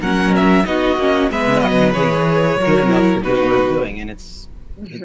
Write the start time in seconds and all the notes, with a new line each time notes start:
0.00 F#3 C#4 A#4 F#5
0.36 E5
0.64 B3 D#4 F#4 D#5
0.97 A#3 C#4
1.30 G#3 B3 B4 E5
1.59 F#3 D#5
1.93 E3 G#4 C#5
2.57 F#3 F#4 A#4
2.87 E4
3.21 B2 D#4 F#4 B4